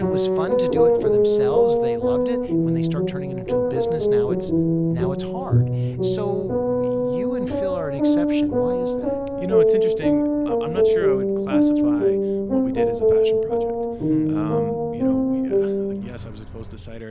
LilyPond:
\new Staff \with { instrumentName = "tuba" } { \time 4/4 \tempo 4 = 120 fis4 b8 ais8 gis4 ais4 | b4 e4 fis4 b8 ais8 | gis8 fis8 e4 fis4 b,4 | fis4 b2 cis'4 |
d'4 b4 cis'4 a4 | d'4 ais8 a8 g4 d'4 | g4 c'8 ais8 a4 ais4 | dis4 ais4 c'4 g4 | }